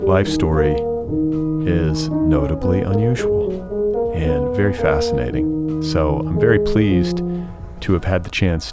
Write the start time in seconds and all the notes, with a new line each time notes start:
0.00 G3
0.23 D#3
0.53 A#3
1.07 D#3
2.10 D#4
2.34 C#4
2.61 B3
2.89 A#3
3.18 G#3
3.44 F#3
3.70 G#3
3.94 A#3
4.24 B3
4.78 A#3
5.30 D#3
6.34 G#3
6.90 F3